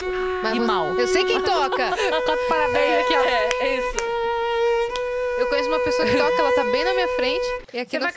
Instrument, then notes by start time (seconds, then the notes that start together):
violin
0.00 F#4
1.96 B4
3.93 A#4
4.89 B4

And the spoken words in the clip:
Mas E você- mal. Eu sei quem toca. Quatro parabéns aqui, ó. É, é isso. Eu conheço uma pessoa que toca, ela tá bem na minha frente. E aqui Você vai nós...